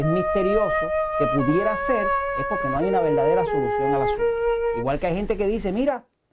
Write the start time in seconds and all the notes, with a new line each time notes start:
0.00 D#5
1.38 C#5
2.80 A#4
3.46 G#4
4.17 A#4